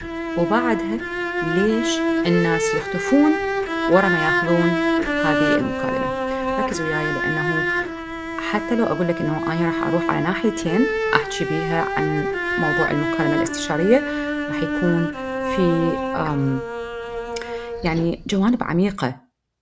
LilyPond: \new Staff \with { instrumentName = "cello" } { \time 4/4 \tempo 4 = 107 e'4.~ e'16 f'4~ f'16 e'4 | a'4 g'4. e'8 f'4 | e'4 d'4 c'2 | f'2 e'2~ |
e'2. a'4 | g'2 f'4 e'4 | d'2. c'4~ | c'4 ais2. | }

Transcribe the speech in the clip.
وبعدها ليش الناس يختفون ورا ما ياخذون هذه المكالمة. ركز وياي لأنه حتى لو أقول لك أنه أنا راح أروح على ناحيتين أحكي بيها عن موضوع المكالمة الاستشارية راح يكون في يعني جوانب عميقة